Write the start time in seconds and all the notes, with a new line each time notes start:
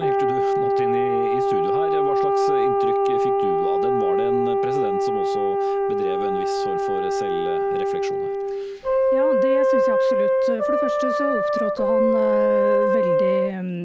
0.00 G4
8.83 C5
10.59 D5
11.77 C5